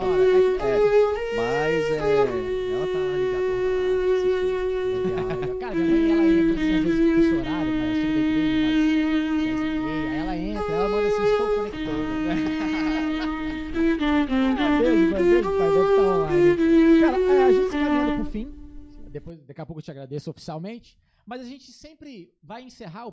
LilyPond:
\new Staff \with { instrumentName = "viola" } { \time 4/4 \tempo 4 = 105 fis'4 gis'4 ais'4. gis'8 | fis'1~ | fis'2 e'4. dis'8 | e'4 dis'2.~ |
dis'2~ dis'8 gis'4.~ | gis'8 dis'2.~ dis'8 | e'8 d'8 c'8 d'8 e'8 f'8 g'4~ | g'8 f'8 e'4 fis'4 d'4 | }